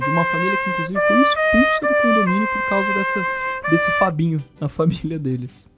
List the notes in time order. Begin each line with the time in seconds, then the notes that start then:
0.01 C5
0.94 D5
1.35 D#5
1.82 D5
2.26 C5
3.62 D5